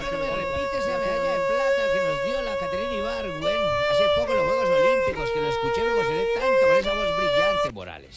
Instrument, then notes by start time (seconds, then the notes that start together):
violin
0.00 C#5
3.41 D5
4.27 C5
5.15 A#4
6.39 C5
6.83 D5